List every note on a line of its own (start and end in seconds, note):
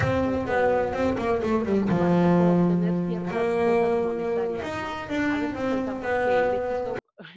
0.00 0.47 C4
0.47 0.93 B3
0.93 1.16 C4
1.18 1.41 A#3
1.42 1.65 A3
1.65 1.88 G3
1.89 3.30 F3
3.30 4.60 A#3
4.61 5.09 D#4
5.09 5.54 D4
5.54 6.02 C4
6.02 6.96 B3